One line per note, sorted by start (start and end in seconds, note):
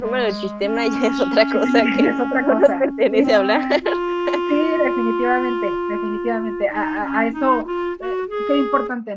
0.00 0.63 G#3
0.63 3.18 C#4
3.20 3.81 C4
3.81 6.68 F4
6.69 7.01 D#4
7.01 7.31 C#4
7.31 7.63 D#4
7.65 7.96 F4
7.99 8.27 F#4
8.27 8.91 G#4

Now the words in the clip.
número del sistema ya es otra cosa que es otra cosa. No pertenece a hablar. Sí, definitivamente, definitivamente. a, a eso eh, qué importante,